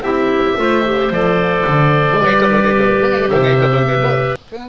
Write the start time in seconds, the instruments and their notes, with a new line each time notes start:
0.00 double bass C4, clarinet E4 G4, oboe E5
0.56 double bass A3, clarinet F4 C5
0.84 clarinet G4
1.10 double bass F3, clarinet A4, oboe D5
1.66 double bass D3
2.20 double bass G3, clarinet G4 B4
3.29 double bass C3, clarinet C5, oboe E5
3.86 clarinet B4